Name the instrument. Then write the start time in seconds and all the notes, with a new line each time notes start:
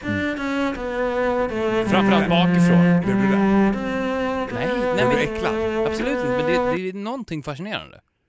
cello
0.03 D4
0.37 C#4
0.75 B3
1.49 A3
1.86 G3
2.26 F3
3.03 G3
3.73 C4
4.50 B3
5.24 A3
6.02 B3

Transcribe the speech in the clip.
Mm. Framförallt bakifrån. Blev du rädd? Nej, nej Blev men du äcklad? absolut inte. Men det, det är någonting fascinerande.